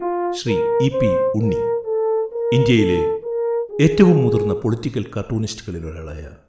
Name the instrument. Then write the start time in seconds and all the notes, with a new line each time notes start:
horn
0.00 F4
0.46 A#4
0.90 C5
1.39 A#4
1.84 A4
2.31 A#4
2.75 A4
3.22 A#4
3.69 G#4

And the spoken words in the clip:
ശ്രീ ഇ. പി. ഉണ്ണി ഇന്ത്യയിലെ ഏറ്റവും മുതിർന്ന പൊളിറ്റിക്കൽ കാർട്ടൂണിസ്റ്റുകളിൽ ഒരാളായ